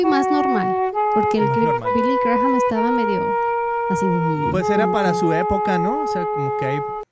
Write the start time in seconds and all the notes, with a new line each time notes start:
0.01 F#4
0.91 G#4
1.35 A#4
1.83 B4
2.73 A#4
4.57 G#4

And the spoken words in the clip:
y más normal. Porque el Más normal. Billy Graham estaba medio así. mm, Pues era para que- su época, ¿no? O sea, como que hay,